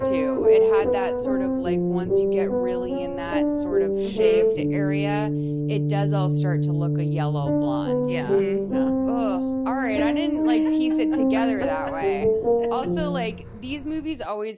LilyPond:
\new Staff \with { instrumentName = "tuba" } { \time 4/4 \tempo 4 = 145 c'4 a4 b4 c'4 | f4 g4 b4 cis'4 | d'4 g4 a4 d4~ | d1~ |
d2 d'4 b4 | g4 c'2. | d'4 dis'2 c'4 | cis'4 g8 a8 ais4 f4 | }